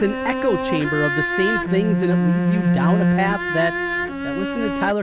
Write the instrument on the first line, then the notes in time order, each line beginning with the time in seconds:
cello
0.00 C4
0.83 F4
1.65 F3
3.28 F4
4.08 C#4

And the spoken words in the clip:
an echo chamber of the same things, and it leads you down a path that, that listening to Tyler